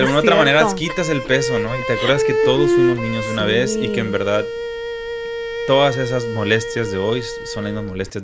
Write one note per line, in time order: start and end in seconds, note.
0.00 0.83 A#4
0.83 1.26 C5
1.29 1.68 A#4
1.68 2.11 C5
2.13 2.56 A4
2.56 2.97 F4
2.97 3.39 C5
3.40 8.08 A#4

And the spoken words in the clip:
alguna Es otra manera quitas el peso, ¿no? Y te acuerdas que todos fuimos niños una vez y que en Sí. verdad todas esas molestias de hoy son las mismas molestias